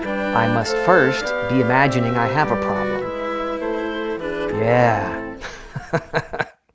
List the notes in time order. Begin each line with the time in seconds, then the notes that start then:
0.00 G3 D4 B4 G5
0.62 A3 A4 C5 F5
1.20 B3 G4 D5
1.82 C4 E5
2.12 C5
2.39 G3 B4 D5
2.73 F#4
3.00 G#3 E4 E5
3.59 A3 C5
3.91 A4
4.16 E3 D4 G#4 B4
4.51 C4 A4
4.76 A2 E4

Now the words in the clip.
I must first be imagining I have a problem. Yeah.